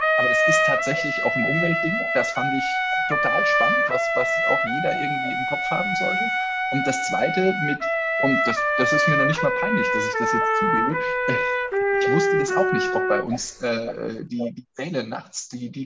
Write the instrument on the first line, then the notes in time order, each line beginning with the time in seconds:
trumpet
0.00 D#5
0.78 E5
2.34 F#5
3.10 D5
3.90 E5
4.66 F#5
7.80 E5
8.55 D5
9.36 B4
10.13 A4
10.93 B4
11.71 G4
12.48 F#4